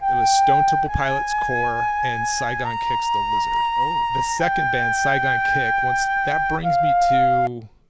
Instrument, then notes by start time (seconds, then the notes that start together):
flute
0.00 G5
0.87 G#5
2.64 A#5
4.38 G5
6.62 F5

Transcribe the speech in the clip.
It was Stone Temple Pilots Core and Saigon Kicks The Lizard. Oh. The second band, Saigon Kick, once that brings me to